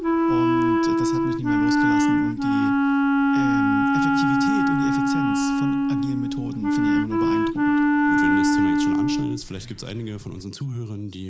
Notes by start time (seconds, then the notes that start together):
0.00 E4
1.41 D4
2.34 C#4
6.59 D4
7.07 E4
7.53 D4